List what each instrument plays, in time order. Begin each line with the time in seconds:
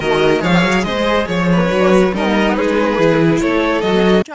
0.00 cello D#3, viola F#4, violin A#4 D#5
0.41 cello F3, viola G#4, violin C#5 F5
0.62 cello F#3
0.83 cello G#3, violin C5 D#5
1.27 cello F3, violin C#5
1.52 violin B4
1.69 cello F#3, viola F#4
2.13 cello G3, viola D#4, violin A#4 D#5
2.53 cello G#3, violin G#4 B4
2.97 cello E3, viola E4
3.40 cello A3, violin A4 C#5
3.81 cello F#3, viola F#4, violin D#5